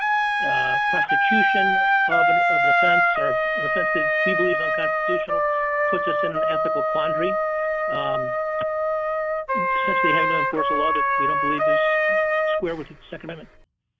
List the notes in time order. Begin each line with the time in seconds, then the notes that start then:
0.00 G#5
1.08 G5
2.10 F5
3.15 D#5
5.28 D5
6.33 D#5
9.48 C5
10.56 C#5
11.58 D#5